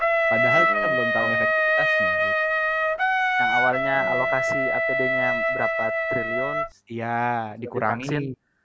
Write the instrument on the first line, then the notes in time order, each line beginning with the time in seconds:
trumpet
0.00 E5
0.74 D#5
2.98 F#5
3.72 E5